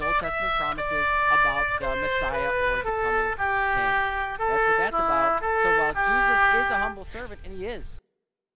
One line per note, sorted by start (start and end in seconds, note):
0.00 0.23 D5
0.23 0.74 E5
0.77 1.80 D5
1.81 2.32 C5
2.32 2.84 B4
2.84 3.36 A4
3.38 4.38 G4
4.38 4.90 A4
4.91 5.41 E4
5.41 5.92 A4
5.94 6.98 G4